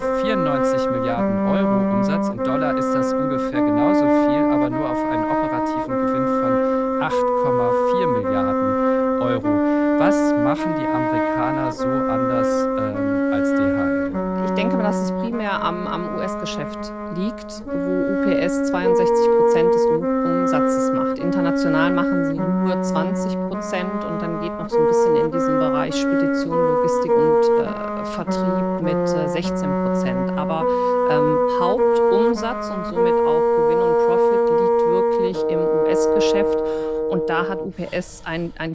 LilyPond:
\new Staff \with { instrumentName = "bassoon" } { \time 4/4 \tempo 4 = 51 c'4 g4 c'4 d'4 | dis'4 c'4 b4 c'4 | d'4 dis'4 c'4 cis'4 | fis4 gis2 cis'4 |
ais4 c'4 cis'4 fis4 | gis4 ais8 c'8 cis'8 b8 ais8 gis8 | fis8 f8 fis4 b4 ais8 gis8 | ais2 dis2 | }